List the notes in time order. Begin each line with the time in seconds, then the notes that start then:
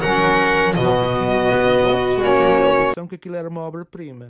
0.00 F#3 C#4 A#4 F#5
0.74 B2 B3 F#4 D#5
1.48 B3
2.20 A#3 C#4 C#5